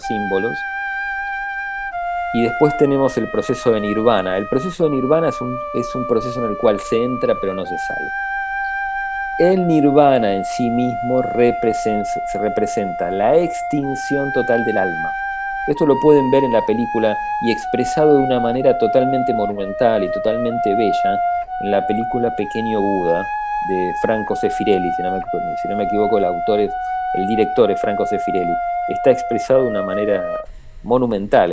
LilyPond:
\new Staff \with { instrumentName = "flute" } { \time 4/4 \tempo 4 = 63 g''2 f''4 dis''4~ | dis''4 d''2. | g''2 f''2~ | f''2~ f''8 g''4.~ |
g''8 ais''4 gis''4 fis''4 f''8~ | f''8 dis''4 f''4 fis''4 gis''8~ | gis''4. fis''4 f''4. | fis''4 f''2 dis''4 | }